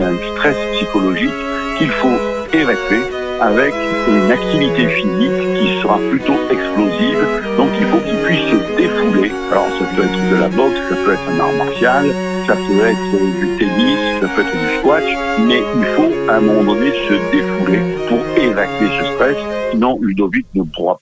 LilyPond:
<<
  \new Staff \with { instrumentName = "violin" } { \time 4/4 \tempo 4 = 97 dis''2 e''2 | fis''4 dis''4 e''4 dis''8 cis''8~ | cis''2 dis''4. e''8 | dis''2. fis''4~ |
fis''4 gis''2 ais''4~ | ais''2 gis''4 fis''4 | f''4 dis''4 cis''2~ | cis''4 dis''4 f''4 dis''4 | }
  \new Staff \with { instrumentName = "violin" } { \time 4/4 c''2 cis''4 b'4 | cis''4 b'2.~ | b'4 ais'8 gis'8 fis'4 gis'4 | ais'4 gis'8 g'8 gis'4 fis'4 |
ais'4 cis''2.~ | cis''2 c''4 ais'4 | gis'8 cis''4 c''8 gis'4 ais'4~ | ais'4. c''8 cis''4. c''8 | }
  \new Staff \with { instrumentName = "viola" } { \time 4/4 gis'1 | fis'2 e'8 fis'8 gis'4 | fis'4. e'8 dis'8 cis'8 b4 | ais8 b8 cis'4 b4 cis'4~ |
cis'8 dis'8 f'8 fis'8 gis'4 fis'4~ | fis'4. f'8 dis'4 cis'8 dis'8 | f'16 fis'16 gis'4 fis'8 f'2 | fis'2 gis'4.~ gis'16 fis'16 | }
  \new Staff \with { instrumentName = "cello" } { \time 4/4 gis2 cis'4 gis4 | ais4 b8 ais8 gis4 fis8 e8 | fis2 b8 ais8 gis4 | g4 dis4 gis4 ais4 |
fis4 cis'4 cis4 fis4~ | fis2 gis4 ais8 c'8 | cis'4 gis4 cis4 ais8 gis8 | fis8 f8 dis4 cis4 gis4 | }
>>